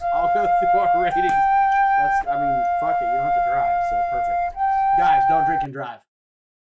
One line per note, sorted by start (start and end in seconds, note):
0.00 1.10 F5
1.10 2.23 G5
2.25 4.51 F5
4.53 5.66 G5